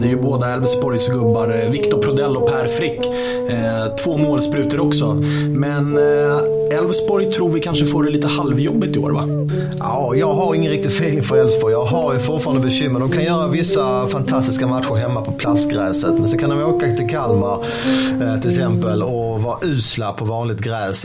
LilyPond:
\new Staff \with { instrumentName = "tuba" } { \time 4/4 \tempo 4 = 101 b,4 b4 ais4 gis4 | ais4 b4 cis'4 d'4 | d2 a2~ | a4 d2. |
fis4 g2 a4 | b4 c'4 f4 g4 | c'4 cis'4 d'4 e'4 | f'4 ais4 c'4 f4 | }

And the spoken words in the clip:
Det är ju båda Elfsborgs gubbar, eh, Viktor Prodell och Per Frick. Eh, två målsprutor också. Men eh, Elfsborg tror vi kanske får det lite halvjobbigt i år va? Ja, jag har ingen riktig feeling för Elfsborg. Jag har ju fortfarande bekymmer. De kan göra vissa fantastiska matcher hemma på plastgräset. Men sen kan de åka till Kalmar eh, till exempel och vara usla på vanligt gräs.